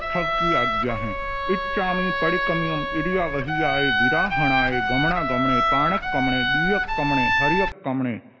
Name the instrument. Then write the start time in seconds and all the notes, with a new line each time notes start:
oboe
0.00 E5
0.87 C#5
3.47 F#5
4.30 G5
4.71 F#5
5.15 E5
6.01 F#5
6.87 A5